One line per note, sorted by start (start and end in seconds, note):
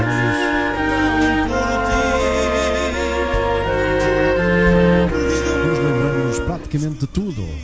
0.00 0.75 D4
0.00 0.72 F4
0.00 1.48 A#4
0.00 0.75 G#5
0.75 1.47 D#4
0.75 1.48 G5
1.47 2.91 A3
1.47 2.19 C4
1.47 2.92 C5
1.47 2.19 F5
2.19 3.64 F4
2.19 2.91 D#5
2.92 3.65 A#3
2.92 4.36 A#4
2.92 3.66 C#5
3.64 4.36 D#3
3.64 4.36 F#4
3.64 5.10 C5
4.36 5.08 F3
4.36 4.72 F4
4.36 5.09 A4
4.72 5.08 D#4
5.09 6.54 A#2
5.09 6.55 C#4
5.09 6.53 F4
5.09 6.55 A#4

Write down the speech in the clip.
olhos e nos lembramos praticamente de tudo,